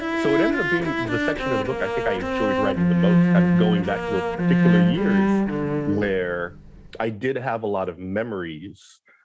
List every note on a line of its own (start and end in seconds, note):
0.00 0.53 E4
0.53 0.81 F4
0.85 1.08 E4
1.08 1.35 D4
1.39 1.65 C4
1.65 2.20 A#3
2.21 2.75 C4
2.75 3.84 F3
3.84 4.38 A#3
4.38 4.93 F3
4.96 5.47 G3
5.47 6.02 D3